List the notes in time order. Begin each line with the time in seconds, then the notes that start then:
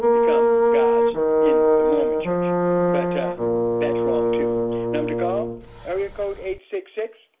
0.00 A#3
1.14 D#3
2.24 F3
3.36 A#2